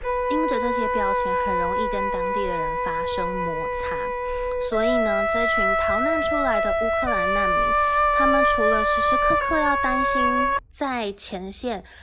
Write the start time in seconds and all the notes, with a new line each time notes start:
0.02 B4
4.71 E5
7.06 D5
9.41 C#5